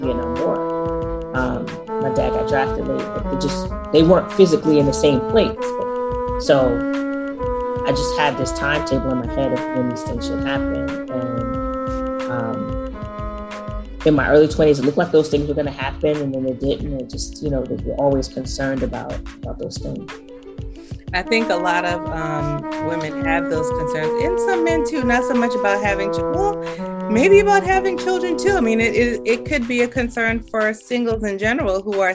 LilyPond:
\new Staff \with { instrumentName = "bassoon" } { \time 4/4 \tempo 4 = 65 e2 a4 gis8 fis8 | gis4 a4 b4 cis'4 | b4 e'4 dis'4 cis'4 | c'2 gis4 cis'4~ |
cis'1~ | cis'2. dis'4 | e'8 dis'8 cis'8 b8 ais4 b4 | e4 fis4 b,2 | }